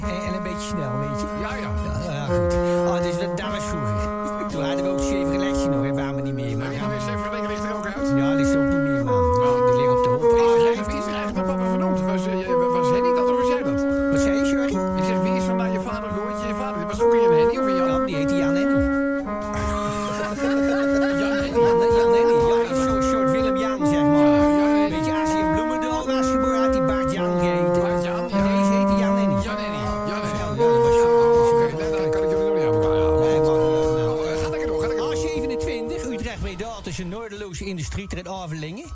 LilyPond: \new Staff \with { instrumentName = "bassoon" } { \time 4/4 \tempo 4 = 53 gis2 f4 gis4 | cis2 gis4 cis'4 | b4 ais8 gis8 fis4 b4 | cis'4 fis4 gis4 ais8 c'8 |
cis'4 gis4 cis'4 ais4 | c'4 d'4 dis'4 c'4 | f4 g4 gis4 ais4 | dis1 | }